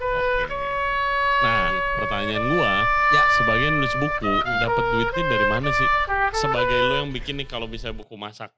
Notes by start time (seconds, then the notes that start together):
0.00 B4
0.49 C#5
2.33 D5
4.22 D#5
4.44 F5
4.67 A#4
5.12 C5
5.63 D5
6.07 G4
6.32 A4
6.56 B4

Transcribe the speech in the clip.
Oke. Nah, Gitu. pertanyaan gua, Ya. sebagai nulis buku, Hmm. dapat duitnya dari mana sih? Sebagai lo yang bikin nih kalau bisa buku masak.